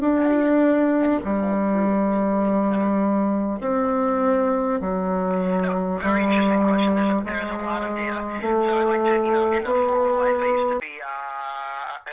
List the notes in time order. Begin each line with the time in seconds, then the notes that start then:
0.00 D4
1.24 G3
3.60 C4
4.81 F#3
6.02 G3
7.24 G#3
8.41 A3
9.64 B3